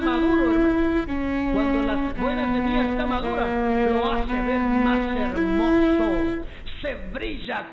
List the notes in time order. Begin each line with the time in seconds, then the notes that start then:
0.00 E4
1.06 C#4
2.16 B3
3.22 A#3
4.27 B3
5.35 E4